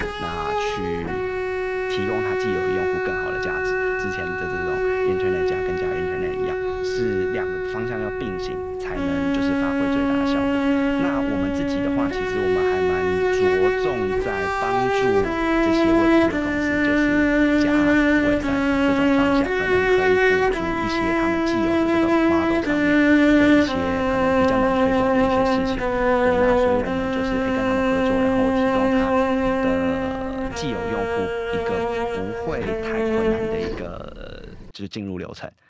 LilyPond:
\new Staff \with { instrumentName = "cello" } { \time 4/4 \tempo 4 = 57 gis'4 fis'2.~ | fis'1~ | fis'8 cis'2. fis'8~ | fis'4. g'4 e'4 d'8~ |
d'4. cis'4 fis'4 e'8~ | e'4. d'4 c'4.~ | c'8 b4 c'2~ c'8~ | c'4 ais2 a4 | }